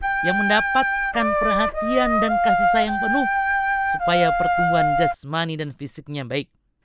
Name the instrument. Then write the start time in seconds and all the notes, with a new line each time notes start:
flute
0.01 G5
1.13 D5
1.73 D#5
2.28 F5
2.86 G5
3.99 F5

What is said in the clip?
yang mendapatkan perhatian dan kasih sayang penuh supaya pertumbuhan jasmani dan fisiknya baik.